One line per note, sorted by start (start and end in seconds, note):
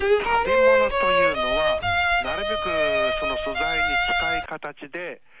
0.00 0.22 G#4
0.23 0.45 A#4
0.45 0.89 C5
0.90 1.34 C#5
1.34 1.78 D#5
1.82 2.23 F5
2.23 3.54 D#5
3.54 4.43 F5